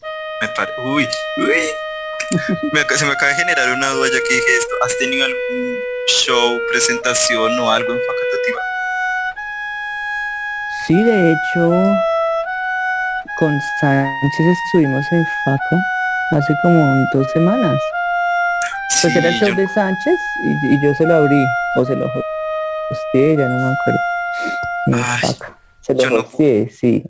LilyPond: \new Staff \with { instrumentName = "clarinet" } { \time 4/4 \tempo 4 = 77 dis''1 | f''4 ais'4 b'2 | ais'4 dis''4 b'4 fis''4 | gis''2 fis''4 e''4 |
fis''4 gis''4 ais''4 gis''4 | fis''4 f''4 dis''4 f''4 | g''4 gis''2 f''4 | dis''2 f''2 | }